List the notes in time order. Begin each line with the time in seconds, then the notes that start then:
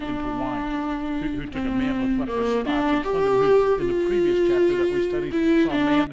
0.00 D4
1.52 C4
2.28 A#3
2.66 D4
3.04 G4
3.79 F4
5.32 E4
5.71 D4